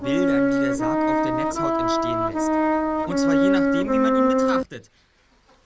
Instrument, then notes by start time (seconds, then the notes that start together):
bassoon
0.00 C#4
0.78 D#4
1.54 E4
2.33 D#4
3.08 C#4
3.86 C4